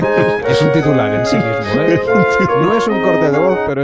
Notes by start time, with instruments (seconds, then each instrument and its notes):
0.00 tuba G#3, trombone D#4, horn C5, trumpet G#5
0.40 tuba A#3, trombone A#4, horn C#5, trumpet F#5
0.80 tuba C4, trombone G#4, horn D#5
1.22 tuba C#4, trumpet F5
1.42 horn C#5
1.64 tuba G#3, horn C5, trumpet D#5
2.04 tuba A3, trumpet F5
2.10 trombone F4
2.47 tuba A#3, horn A#4, trumpet C#5
2.88 tuba C4, trombone D#4, horn G#4, trumpet D#5
3.31 trombone C#4, tuba C#4, trumpet F5
3.48 trombone D#4, trumpet F#5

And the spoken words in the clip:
Es un titular en sí mismo, ¿eh? No es un corte de voz, pero